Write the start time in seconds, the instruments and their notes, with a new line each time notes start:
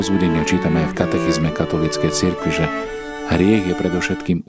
0.00 cello A3, viola C#4, violin E4 A4
0.23 cello G#3
0.45 cello F#3, violin F#4
0.73 viola D4
0.94 cello E3, viola E4, violin G4 C#5
1.42 cello D3, viola F#4, violin A4 D5
2.37 cello A3, viola C#4, violin E5
2.85 cello D4, viola D4, violin F#5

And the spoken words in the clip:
pozbudenia čítame aj v katechizme katolíckej cirkvi, že Hriech je predovšetkým